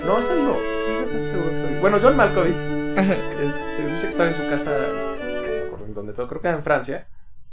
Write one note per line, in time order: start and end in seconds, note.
0.00 0.54 G#3
0.00 0.53 B3
0.00 0.53 B4
0.00 0.53 E5
0.53 1.07 A3
0.53 1.03 E4
0.53 4.92 A4
0.53 1.06 C#5
1.03 3.03 D4
1.03 3.05 F#5
1.10 2.66 D3
2.66 3.04 D4
3.04 4.11 C#4
3.04 3.32 E4
3.04 3.85 A5
3.34 3.59 D4
3.59 4.12 E4
3.87 4.14 G5
4.11 4.64 D4
4.11 4.65 D4
4.11 4.64 F#5
4.64 5.19 A3
4.64 5.17 C#4
4.64 5.17 E5
4.92 5.19 G4
5.17 5.45 B3
5.17 5.43 D4
5.17 5.74 F#4
5.17 5.70 D5
5.45 5.71 A3
5.45 5.73 F#4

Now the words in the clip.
No, está vivo. Estoy bastante seguro que está vivo. Bueno, John Malkovich este, dice que estaba en su casa, no me acuerdo en dónde, pero creo que era en Francia.